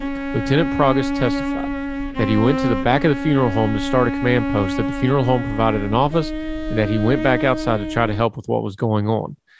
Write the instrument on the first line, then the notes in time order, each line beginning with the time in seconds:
viola
0.00 C#4
2.14 C4
2.88 C#4
6.10 D#4